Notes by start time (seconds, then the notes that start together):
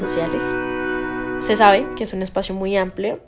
0.00 B2 D#4 F#4 B4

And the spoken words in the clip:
sociales. Se sabe que es un espacio muy amplio